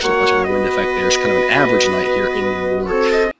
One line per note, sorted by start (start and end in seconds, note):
0.00 0.45 A#3
0.00 3.31 F#4
0.00 0.46 C#5
0.00 0.43 F#5
0.43 2.88 B3
0.43 2.86 B4
0.43 2.86 D#5
2.86 3.31 C4
2.86 3.30 A4
2.86 3.09 C#5
3.11 3.31 D#5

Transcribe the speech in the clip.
So not much of a wind effect there. It's kind of an average night here in New York.